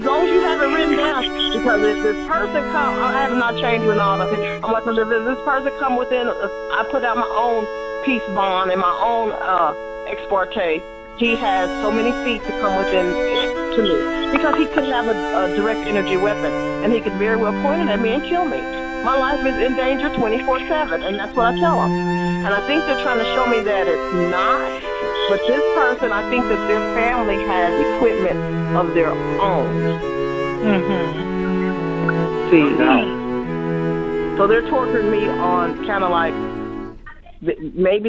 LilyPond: <<
  \new Staff \with { instrumentName = "violin" } { \time 4/4 \tempo 4 = 52 e''4 fis''4 e''4 d''4 | cis''1~ | cis''4.~ cis''16 fis''4 g''8 fis''8 e''16~ | e''8. fis''2 g''4~ g''16~ |
g''2~ g''8 a''4 g''8 | f''8 e''4 d''4 e''4 c''8~ | c''8 b'4. cis''8 b'8 a'4~ | a'4 gis'4 a'4 fis'4 | }
  \new Staff \with { instrumentName = "violin" } { \time 4/4 a'8 g'8 fis'4 b'4 a'8 gis'8 | a'1~ | a'4.~ a'16 cis''4 b'4~ b'16~ | b'16 a'4. c''4 b'4 c''16~ |
c''2.~ c''8 d''8~ | d''8 c''4 b'8 a'8 b'4 a'8~ | a'8 gis'2~ gis'8 fis'4~ | fis'4 e'2. | }
  \new Staff \with { instrumentName = "viola" } { \time 4/4 fis'8 e'8 d'4 b4 e'4~ | e'1~ | e'4.~ e'16 cis'4 d'4 e'16~ | e'8. d'2. e'16~ |
e'2~ e'8 f'4 g'8~ | g'4. gis'8 a'8 e'4.~ | e'2 f'4 cis'4 | b2 a8 b8 cis'4 | }
  \new Staff \with { instrumentName = "cello" } { \time 4/4 cis'4 d'4 gis4 e4 | a1~ | a4.~ a16 ais4 b4 cis'16~ | cis'8. d'4 d4 g4 c'16~ |
c'2~ c'8 f4 b8~ | b8 c'4 f'4 gis4 a8~ | a8 e8 d8 e8 cis4 fis8 e8 | dis8 b,8 e8 dis8 cis4 a,4 | }
>>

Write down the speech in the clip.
as long as you have it written down because if this person come i I have not changed renata i'm like if this person come within uh, i put out my own peace bond and my own uh ex parte he has so many feet to come within to me. Because he could have a, a direct energy weapon and he could very well point it at me and kill me. My life is in danger 24 7, and that's what I tell them. And I think they're trying to show me that it's not. But this person, I think that their family has equipment of their own. Mhm. See, doubt. so they're torturing me on kind of like maybe